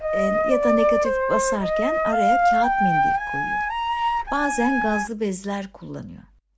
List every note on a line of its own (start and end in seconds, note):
0.00 0.50 D#5
0.50 1.04 D5
1.04 1.57 C5
1.59 2.12 D#5
2.12 2.63 F5
2.63 3.16 G5
3.17 3.69 G#5
3.69 4.22 A#5
4.26 5.06 G#5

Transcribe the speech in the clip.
E, ya da negatif basarken araya kağıt mendil koyuyor. Bazen gazlı bezler kullanıyor.